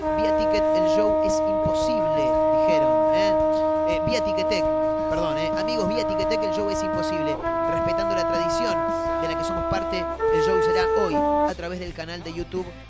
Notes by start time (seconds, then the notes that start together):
0.00 D#4
7.41 E4
10.18 A4
11.11 D4